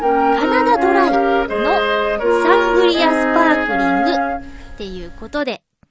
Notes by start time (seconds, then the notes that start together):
0.00 A#3 C#4 A#4 G5
0.36 C4 D#4 A#5
0.71 C#4 F4 G#4 F5
1.09 G4 A#4
1.46 G#3 G#4 C5 D#5
2.18 A#3 F4 A#4 C#5
2.92 C4 D#4 G#4 D#5
3.66 C#4 F5